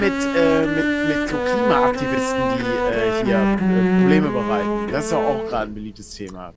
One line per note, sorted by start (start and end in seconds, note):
0.00 0.63 C#4
0.63 1.29 D4
1.30 1.94 B3
1.94 2.60 C4
2.61 2.93 B3
2.93 3.25 A3
3.25 3.58 G3
3.58 4.23 F#3
4.23 4.88 G#3
4.90 5.56 A3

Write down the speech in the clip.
mit, äh, mit, mit so Klimaaktivisten, die äh, hier äh, Probleme bereiten? Das ist doch auch gerade ein beliebtes Thema.